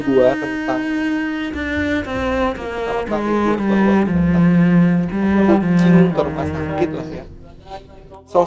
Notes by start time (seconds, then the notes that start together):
0.00 D#4
1.53 D4
2.05 C4
2.56 A#3
3.08 G#3
3.58 G3
4.06 F3
5.11 G3
5.61 F3
6.10 D#3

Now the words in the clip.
gue tentang ini pertama kali gue bawa binatang kucing ke rumah sakit lah ya. So